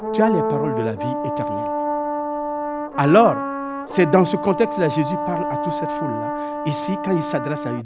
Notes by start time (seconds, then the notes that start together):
0.00 A3
0.95 D4
2.91 C#4
3.91 D4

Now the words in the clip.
Tu as les paroles de la vie éternelle. Alors, c'est dans ce contexte-là, Jésus parle à toute cette foule-là. Ici, quand il s'adresse à lui, il